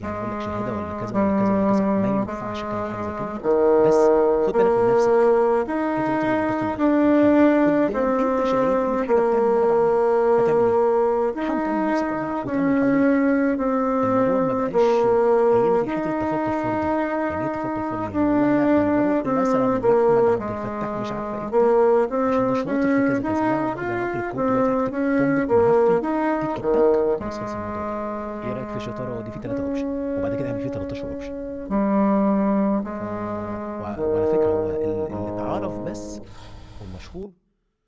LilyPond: \new Staff \with { instrumentName = "bassoon" } { \time 4/4 \tempo 4 = 53 gis4 g4 gis4 dis4 | ais4 dis'4 d'4 c'4 | ais2 dis'4 cis'4 | c'4 ais4 dis'2 |
d'4 c'8 ais8 gis4 ais8 c'8 | cis'8 dis'8 f'8 c'8 cis'8 ais8 dis'8 dis8 | gis2 cis'2 | g4 gis4 dis4 gis,4 | }